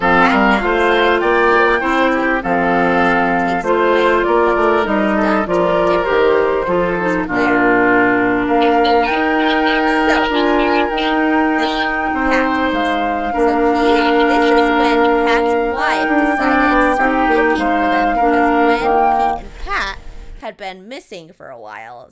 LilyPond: <<
  \new Staff \with { instrumentName = "flute" } { \time 4/4 \tempo 4 = 99 f''2 g''2 | f''2 c''4 d''4 | dis''4 d''4 c''2 | ais'2 f''4 g''4~ |
g''4 gis''4 g''2~ | g''4 f''2.~ | f''2 g''2~ | g''4 f''2 g''4 | }
  \new Staff \with { instrumentName = "oboe" } { \time 4/4 a'8 ais'8 c''4 d''4 c''8 g'8 | a'2 c''4 ais'4~ | ais'8 a'8 ais'2 a'4 | f'2 ais'2~ |
ais'1 | c''2 ais'2~ | ais'2. d''4 | g'4 c''4 ais'2 | }
  \new Staff \with { instrumentName = "clarinet" } { \time 4/4 c'4 f'2 e'4 | c'2 f'2 | dis'4 f'4 g'4 f'8 dis'8 | d'2. dis'4~ |
dis'4 f'4 dis'2~ | dis'2 d'2~ | d'2 dis'4 d'4 | dis'2 d'4 ais4 | }
  \new Staff \with { instrumentName = "bassoon" } { \time 4/4 f8 g8 a4 ais4 c'4 | f2 a4 ais8 a8 | g4 f4 dis4 f4 | ais,2 ais4 dis'4~ |
dis'4 d'4 dis'2 | c'4 gis4 ais2~ | ais2 dis'8 d'8 c'8 b8 | c'8 ais8 gis4 ais4 dis4 | }
>>